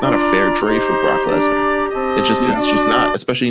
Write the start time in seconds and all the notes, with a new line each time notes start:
0.00 D4 F4 D5 A#5
0.62 D#4 G4 C5
1.27 D4 D5
1.89 C4 D#5 A5
2.54 D4 F#4 D5